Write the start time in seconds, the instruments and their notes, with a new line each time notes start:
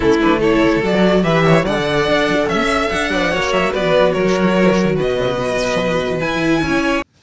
0.00 cello A3, viola C#4, violin E4 A4
0.21 viola D4, violin B4
0.39 viola E4, violin A4 C#5
0.82 cello F#3, viola F#4, violin D5
1.22 cello E3, viola G4, violin B4 E5
1.44 violin C#5
1.65 cello D3, viola A4, violin D5 F#5
2.07 cello D4
2.46 cello C#4, violin E5
2.89 cello D4, violin F#5
3.11 viola B4, violin D5
3.31 cello A#3, viola F#4, violin C#5
3.52 violin E5
3.71 cello B3, violin B4 D5
4.12 cello F#3, violin A#4 C#5
4.95 cello B2, violin B4 D#5
6.20 viola E4, cello E4, violin G#5
6.61 cello C#4, violin C#5